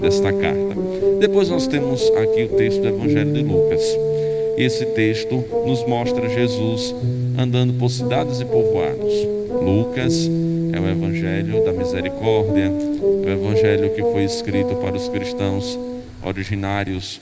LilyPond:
\new Staff \with { instrumentName = "tuba" } { \time 4/4 \tempo 4 = 120 g4. fis8 g4 c'8 b8 | a4 g4 d4 a4~ | a2. ais4 | b2 b,2 |
b4 a4 gis4 b4 | e2. a8 b8 | cis'8 a8 d'4 g4 a4 | ais4 b2. | }